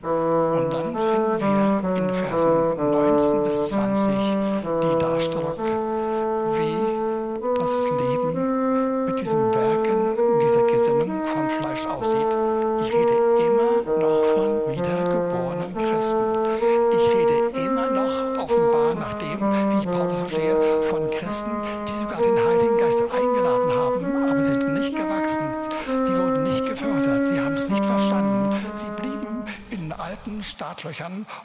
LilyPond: \new Staff \with { instrumentName = "bassoon" } { \time 4/4 \tempo 4 = 65 e4 a8 g8 fis8 e8 d4 | g4 e4 a2 | b4 c'4 a4 ais4 | dis'4 a4 ais4 dis4 |
f4 a4 ais4 c'4 | ais8 gis8 g8 f8 dis4 gis4 | ais4 b4 cis'4 dis'4 | c'4 cis'4 g4 gis4 | }